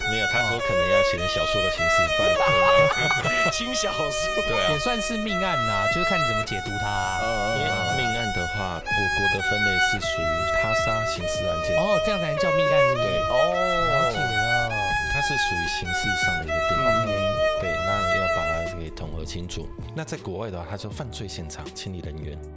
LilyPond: \new Staff \with { instrumentName = "violin" } { \time 4/4 \tempo 4 = 102 fis''4 cis''4 dis''4 e''8 dis''8 | cis''4 fis''8 e''8 dis''2~ | dis''4 e''2 fis''4~ | fis''2. gis''4 |
fis''4 e''2 dis''4~ | dis''4 cis''4 dis''4 e''4 | fis''4 gis''2 fis''4 | e''4 dis''4 e''2 | }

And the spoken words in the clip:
没有，他说可能要写成小说的形式，不然不会买。轻小说，对啊，也算是命案呐，就是看你怎么解读它啊。因为命案的话，我国的分类是属于他杀刑事案件。哦，这样才能叫命案，是不是？对，哦，了解了。它是属于刑事上的一个定义。OK，对，那你要把它给统合清楚。那在国外的话，它叫犯罪现场清理人员。